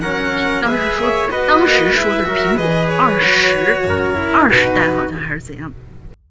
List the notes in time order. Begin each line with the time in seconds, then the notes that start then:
0.00 F#3 C#4 A#4 F#5
0.63 G#3 G#4 B4 E5
0.96 A#3 C#5
1.30 B3 F#4 B4 D#5
1.63 A#3
1.93 G#3 E4 E5
2.23 F#3 F#4 A#4
2.55 E3 G#4 B4 D#5
2.88 C#5
3.22 F#3 F#4
3.85 F#2 A#4
4.14 E4
4.48 B2 D#4 F#4 B4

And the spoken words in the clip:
苹，当时说当时说的是苹果二十二十代好像还是怎样，